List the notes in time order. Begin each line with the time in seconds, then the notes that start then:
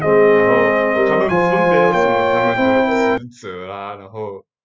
0.00 G#3 C4 G#4 D#5
0.95 G3 A#4
1.28 F3 F4 C5 G#5
1.92 A#3 C#5 G5
2.56 C4 E4 C5
2.87 A#4